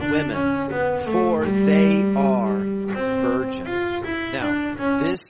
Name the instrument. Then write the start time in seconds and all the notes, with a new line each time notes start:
double bass
0.00 D4
0.33 C#4
0.70 B3
1.06 A3
1.43 G3
2.94 C4
3.65 F4
4.03 E4
4.40 D4
4.77 C#4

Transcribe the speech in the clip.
women, for they are virgins. Now, this